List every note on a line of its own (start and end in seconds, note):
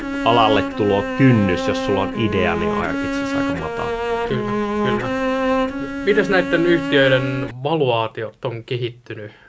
0.00 0.71 C#4
0.71 2.13 C4
2.13 2.84 G#3
2.85 3.56 C#4
3.58 4.29 A#3
4.29 5.00 G#3
5.01 5.69 C4
5.69 7.47 C#4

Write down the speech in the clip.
alalle tulo kynnys, jos sulla on idea, niin on itse asiassa aika matala. Kyllä, kyllä. Miten näiden yhtiöiden valuaatiot on kehittynyt